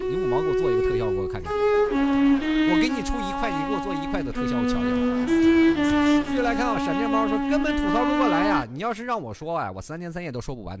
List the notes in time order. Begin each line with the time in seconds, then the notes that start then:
0.00 F#4
1.45 G#4
1.91 C#4
2.41 D#4
2.88 C#4
4.35 B3
5.27 E4
5.75 D4
6.26 C#4
7.67 D4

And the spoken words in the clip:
你五毛给我做一个特效给我看看，我给你出一块，你给我做一块的特效我瞧瞧。继续来看啊，闪电猫说根本吐槽不过来呀，你要是让我说啊，我三天三夜都说不完。